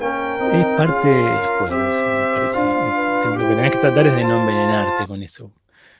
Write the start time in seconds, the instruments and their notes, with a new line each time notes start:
0.00 tuba A#3, trombone C#4, horn A#4, trumpet G5
0.39 tuba C4, trombone D#4
0.83 tuba C#4, trombone F4, horn G#4, trumpet F5
1.26 horn A#4
1.68 tuba C4, trombone G4, horn C5, trumpet E5
2.53 tuba D4, trombone F4, trumpet F5
2.94 horn B4
3.34 trombone G4, horn C5, trumpet G5
3.41 tuba E4
4.20 tuba F4, trombone F4, trumpet A5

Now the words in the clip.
es parte del juego eso, me parece. Lo que tenés que tratar es de no envenenarte con eso.